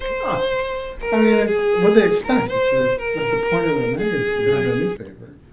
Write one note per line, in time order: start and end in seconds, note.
0.00 0.97 C5
1.00 1.47 A#4
1.47 2.21 G#4
2.24 2.48 A#4
2.48 2.98 C5
2.98 3.97 A#4
3.97 4.96 G#4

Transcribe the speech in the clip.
God. I mean, it's what they expect. It's a, that's the point of the magazine or Right. the newspaper.